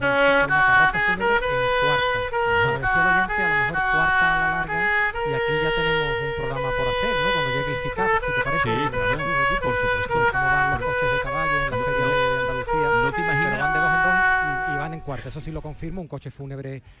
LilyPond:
\new Staff \with { instrumentName = "oboe" } { \time 4/4 \tempo 4 = 128 cis'4 fis'4 gis'8 ais'8 b'4~ | b'4 ais'4 fis'4 gis'4 | fis'2 gis'4 ais'4~ | ais'2 b'2~ |
b'4 a'8 b'8 cis''8 a'8 b'8 cis''8~ | cis''8 b'4 ais'8 fis'4 b'4 | cis''4 b'2 ais'4 | gis'4 fis'2. | }